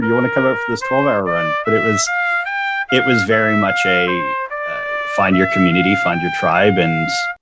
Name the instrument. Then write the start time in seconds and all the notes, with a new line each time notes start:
trumpet
0.01 A#4
0.80 C5
1.25 D5
1.64 E5
2.05 F5
2.45 G5
2.88 F5
3.30 E5
3.67 F5
4.07 C5
4.50 D5
5.31 E5
5.71 F5
6.12 G5
6.54 F5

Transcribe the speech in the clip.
Do you want to come out for this 12 hour run? But it was it was very much a uh, find your community, find your tribe, and